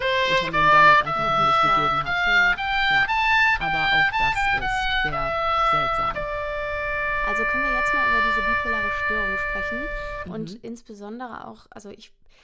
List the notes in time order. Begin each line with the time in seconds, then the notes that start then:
0.00 C5
0.52 D5
1.05 E5
2.05 F5
2.57 G5
3.07 A5
3.60 G5
4.12 A5
4.34 G5
4.60 F#5
5.11 E5
6.14 D5